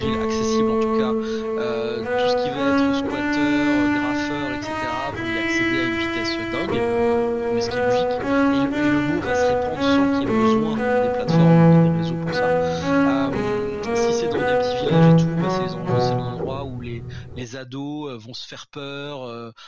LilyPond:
\new Staff \with { instrumentName = "double bass" } { \time 4/4 \tempo 4 = 117 a1 | b4 cis'4 d'2~ | d'4 dis'4 e'2~ | e'4 ais2 b4 |
cis'4 d'4 b4 cis'4 | a4 b4 e2 | b4 cis'4 gis4 ais4 | b4 e4 fis4 b,4 | }